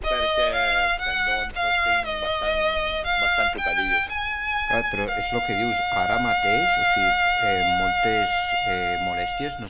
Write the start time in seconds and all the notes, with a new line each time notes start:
0.03 D#5
0.52 F5
0.98 F#5
1.55 F5
2.04 D#5
3.04 F5
3.57 G5
4.09 G#5
5.07 F5